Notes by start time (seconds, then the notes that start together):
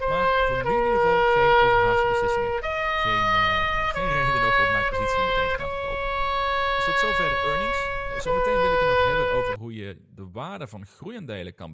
0.00 C5
0.64 A#4
2.62 D#5
3.94 C#5
4.92 C5
5.58 C#5
8.25 B4